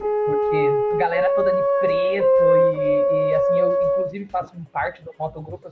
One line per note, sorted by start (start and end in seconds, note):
0.00 1.10 G#4
1.10 2.18 C#5
2.18 2.73 C5
2.74 4.12 C#5